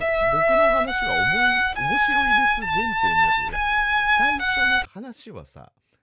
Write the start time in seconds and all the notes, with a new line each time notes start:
0.00 E5
0.86 F#5
1.75 G#5
2.61 A5
3.52 G#5
4.39 F#5